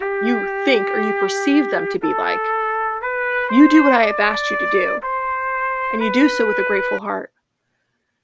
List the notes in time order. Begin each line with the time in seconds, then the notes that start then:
0.00 G4
2.02 A4
3.01 B4
3.49 C5
4.01 D5
5.02 C5
6.00 B4